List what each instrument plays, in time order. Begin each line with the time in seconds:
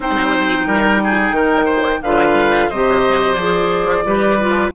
0.00 bassoon C4, clarinet D#4, oboe C5, flute G5
0.66 bassoon G3, oboe A#4
1.03 oboe G#4
1.31 bassoon D#3, oboe A#4
1.65 oboe C5
2.02 bassoon D3, clarinet F4, oboe B4, flute F5
2.69 bassoon C3, clarinet G4, oboe C5, flute D#5
3.34 bassoon F3, clarinet G#4, flute D5
4.05 bassoon G3, clarinet G4, oboe B4
4.40 clarinet F4